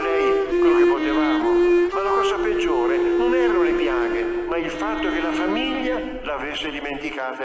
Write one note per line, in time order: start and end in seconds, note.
0.00 0.47 G4
0.50 0.96 F4
0.96 1.42 D#4
1.42 1.89 F4
1.91 2.34 G4
2.34 4.68 F4
4.73 6.14 D#4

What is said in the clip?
lei quello che potevamo, ma la cosa peggiore non erano le piaghe, ma il fatto che la famiglia l'avesse dimenticata